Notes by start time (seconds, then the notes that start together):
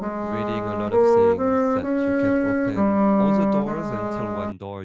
0.00 G#3
0.90 A#3
1.36 C4
1.81 C#4
2.75 G3
3.64 G#3